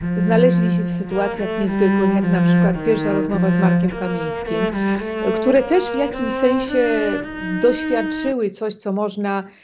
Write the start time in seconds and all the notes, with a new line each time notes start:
0.02 F3
1.10 A#3
1.39 A3
1.67 G3
2.22 F3
2.73 D#3
3.33 F3
3.91 A#3
4.46 A3
4.72 G3
4.99 A3
5.58 A#3
6.12 C4
6.68 D4
7.23 D#4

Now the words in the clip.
znaleźli się w sytuacjach niezwykłych, jak na przykład pierwsza rozmowa z Markiem Kamińskim, które też w jakimś sensie doświadczyły coś, co można,